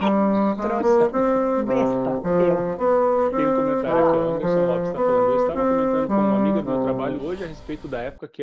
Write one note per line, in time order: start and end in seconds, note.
0.00 0.55 G3
0.56 0.81 G#3
0.81 1.09 A#3
1.12 1.65 C4
1.65 2.20 C3
2.23 2.77 F3
2.77 3.31 B3
3.31 3.85 C4
3.85 4.40 E3
4.41 4.95 F3
4.95 5.50 B3
5.54 6.08 C4
6.08 6.63 G3
6.63 7.18 C3